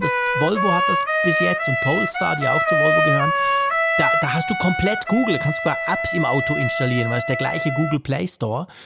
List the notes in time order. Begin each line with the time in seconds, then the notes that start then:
0.00 B4
0.54 C#5
1.06 D#5
1.58 E5
2.14 F#5
2.41 E5
2.65 D#5
3.19 C#5
3.70 E5
4.23 F#5
5.06 E5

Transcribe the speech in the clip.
Das Volvo hat das bis jetzt und Polestar, die auch zu Volvo gehören. Da, da hast du komplett Google, da kannst du sogar Apps im Auto installieren, weil es der gleiche Google Play Store